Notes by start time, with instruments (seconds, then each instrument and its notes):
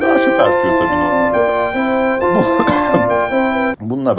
0.00 tuba E4, trombone G4, horn C5, trumpet G5
0.41 trombone F4, tuba F4, trumpet A5
0.66 tuba E4
0.88 tuba D4, horn D5
1.10 tuba C4
1.32 tuba A#3, trumpet G5
1.73 tuba C4, trombone E4, horn C5
2.20 tuba F4, trombone F4, trumpet A5
2.42 tuba E4
2.65 tuba D4, horn D5
2.87 tuba C4
3.07 tuba A#3, trumpet G5
3.30 tuba C4, trombone E4, horn C5
3.52 horn B4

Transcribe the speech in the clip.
daha çok artıyor tabii normal olarak. Bu Bununla